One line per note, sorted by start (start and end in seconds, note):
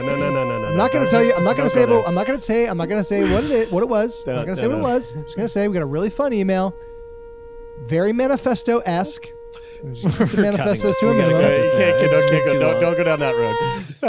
0.00 2.37 C5
2.37 10.77 A#4
10.79 13.17 C5
13.17 13.77 A#4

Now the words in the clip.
no, no, no, no, no. I'm not going to tell you. I'm not going to say. About, I'm not going to say. I'm not going to say what it is, what it was. I'm not going to say what it was. I'm just going to say we got a really fun email, very manifesto esque. Manifestos to a minimum. cut you can't, now. can't, don't, can't go, don't, don't go down that road. All